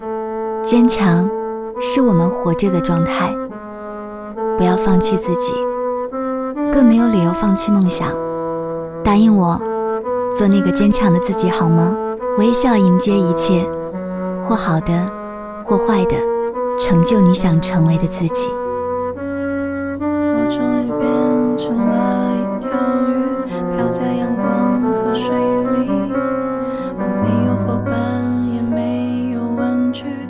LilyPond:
\new Staff \with { instrumentName = "bassoon" } { \time 4/4 \tempo 4 = 69 a2 b4 c'4 | gis4 a4 b4 c'8 d'8 | e'4 e2 a8 b8 | cis'8 b8 a4 b4 e4 |
fis4 gis4 ais4 b4 | fis4 b4 cis'4 d'4 | d4 g4 c'4 f4 | g8 a8 b8 c'16 g16 c'4 g4 | }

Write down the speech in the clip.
坚强，是我们活着的状态。不要放弃自己，更没有理由放弃梦想。答应我，做那个坚强的自己好吗？微笑迎接一切，或好的，或坏的，成就你想成为的自己。我终于变成了一条鱼，漂在阳光和水里。我没有伙伴，也没有玩具，